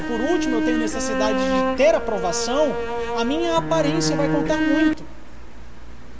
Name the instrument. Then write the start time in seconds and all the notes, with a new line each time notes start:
cello
0.00 D#4
0.92 C4
1.77 A#3
3.57 D#3
4.49 D#4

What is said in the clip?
por último eu tenho necessidade de ter aprovação, a minha aparência vai contar muito.